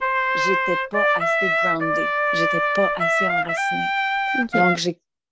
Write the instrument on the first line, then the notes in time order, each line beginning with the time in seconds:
trumpet
0.01 C5
0.93 D5
1.19 E5
1.79 D5
2.99 E5
3.29 F5
3.47 E5
3.56 G5
4.52 F5